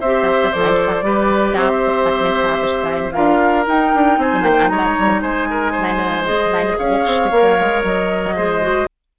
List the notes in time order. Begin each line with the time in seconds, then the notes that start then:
0.00 C4 G4 C5 E5
0.52 F3 A4 D5
1.02 G3 G4 B4
1.54 C4 C5 E5
3.11 D4 F4 A#4 F5
3.66 D#4 G5
3.94 D4
4.17 C4 C5 G#5
4.42 A#3 G5
4.68 G#3 C#5 A#5
4.98 G3
5.21 G#3 C5 G#5
5.50 A#4
5.72 C5
6.25 G#4 D#5
6.78 C#4 C#5 F5
7.06 C4
7.31 A#3 A#4
7.60 G#3
7.83 F#3 D#5
8.35 G#3 G#4 C5
8.61 F#4